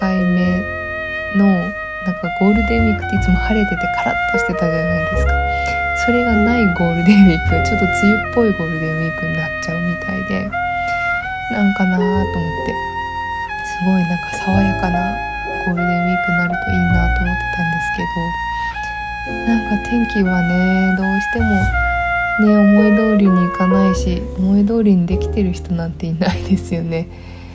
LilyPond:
\new Staff \with { instrumentName = "trumpet" } { \time 4/4 \tempo 4 = 80 dis''2. f''4 | fis''4 f''4 dis''4 f''4~ | f''4 fis''4 f''4 dis''4~ | dis''2 f''4 fis''4 |
ais''2 gis''2~ | gis''4 f''4 fis''4 gis''4 | ais''4 gis''2 fis''4 | gis''8 fis''8 f''4 dis''4 cis''4 | }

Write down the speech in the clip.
目のなんかゴールデンウィークっていつも晴れててカラッとしてたじゃないですか。それがないゴールデンウィークちょっと梅雨っぽいゴールデンウィークになっちゃうみたいでなんかなと思って。すごいなんか爽やかなゴールデンウィークになるといいなと思ってたんですけど。なんか天気はねどうしてもね思い通りにいかないし思い通りにできてる人なんていないですよね。